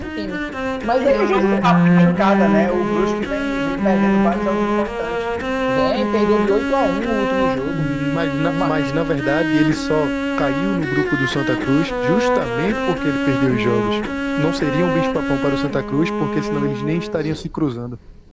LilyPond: \new Staff \with { instrumentName = "cello" } { \time 4/4 \tempo 4 = 111 dis'8 d'8 c'8 ais8 gis8 g8 f4 | g4 gis4 cis'4 g4 | gis4 ais4 c'4 gis4 | cis'4 c'4 cis'2~ |
cis'4 dis'4 cis'2 | fis'8 f'8 dis'8 cis'8 b4 ais8 c'8 | cis'4 gis4 cis'4 c'4 | cis'4 gis2. | }